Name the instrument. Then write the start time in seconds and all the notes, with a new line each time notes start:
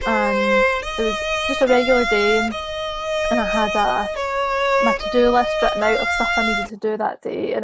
violin
0.01 C5
0.82 D#5
1.66 F5
2.51 D#5
4.16 C#5
4.99 D#5
5.81 F5